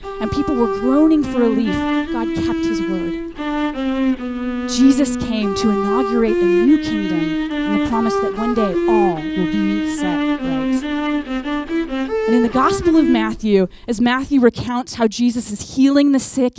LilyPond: \new Staff \with { instrumentName = "viola" } { \time 4/4 \tempo 4 = 144 g'2. c'4 | d'4 e'2. | d'4 c'4 b2~ | b4 g'2 f'4 |
dis'2 d'4 g'4 | gis'8 g'8 f'4 dis'2 | d'4 c'4 d'4 c'8 d'8 | e'8 c'8 a'4 g'8. f'16 e'4 | }